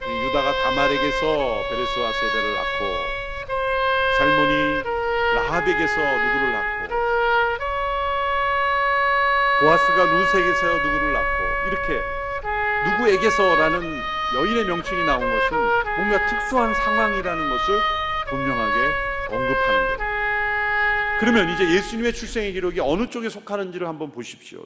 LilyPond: \new Staff \with { instrumentName = "oboe" } { \time 4/4 \tempo 4 = 87 c''2 cis''2~ | cis''4 c''2 ais'4 | gis'2 ais'4 cis''4~ | cis''1~ |
cis''2 gis'4 cis''4 | dis''4. cis''8 c''8 ais'8 gis'4 | cis''4 dis''4. cis''4. | c''4 gis'2. | }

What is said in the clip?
유다가 다말에게서 베레스와 세대를 낳고 살몬이 라합에게서 누구를 낳고 보아스가 루스에게서 누구를 낳고 이렇게 누구에게서라는 여인의 명칭이 나온 것은 뭔가 특수한 상황이라는 것을 분명하게 언급하는 거예요. 그러면 이제 예수님의 출생의 기록이 어느 쪽에 속하는지를 한번 보십시오.